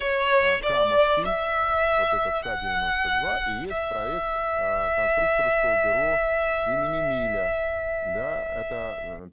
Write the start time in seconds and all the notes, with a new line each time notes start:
0.00 C#5
0.63 D5
1.25 E5
2.42 F#5
3.70 E5